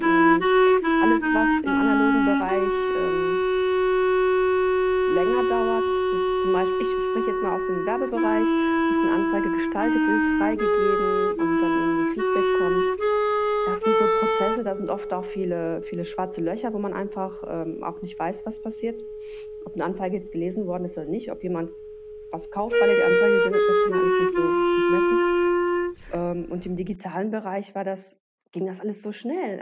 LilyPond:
\new Staff \with { instrumentName = "clarinet" } { \time 4/4 \tempo 4 = 74 e'8 fis'8 e'8 dis'8 cis'4 fis'4~ | fis'1~ | fis'2 e'2 | dis'4 gis'4 e'4 fis'4 |
gis'4 a'4 gis'2~ | gis'1~ | gis'1 | ais'4 gis'8 fis'8 f'2 | }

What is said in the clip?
Ähm, alles, was im analogen Bereich ähm, länger dauert, bis zum Beispiel, ich spreche jetzt mal aus dem Werbebereich, bis eine Anzeige gestaltet ist, freigegeben und dann irgendwie Feedback kommt. Das sind so Prozesse, da sind oft auch viele, viele schwarze Löcher, wo man einfach ähm, auch nicht weiß, was passiert. Ob eine Anzeige jetzt gelesen worden ist oder nicht, ob jemand was kauft, weil er die Anzeige gesehen hat, das kann man alles nicht so gut messen. Ähm, und im digitalen Bereich war das, ging das alles so schnell.